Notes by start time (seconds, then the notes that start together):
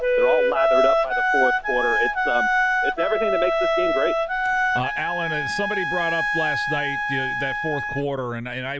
0.00 B4
0.54 E5
1.07 F#5
1.62 G#5
2.14 F#5
2.96 E5
4.27 F#5
4.82 G#5